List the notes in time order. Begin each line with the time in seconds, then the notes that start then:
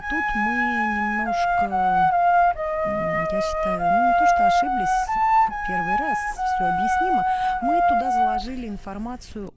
0.00 G#5
1.25 F5
1.69 F#5
2.11 F5
2.54 D#5
3.78 F5
4.62 F#5
5.06 A5
5.49 G#5
6.35 F#5
7.61 F5
8.01 F#5